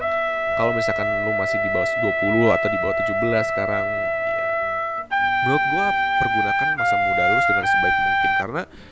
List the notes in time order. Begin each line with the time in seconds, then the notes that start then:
0.00 E5
5.10 G5
6.77 F5
7.62 G5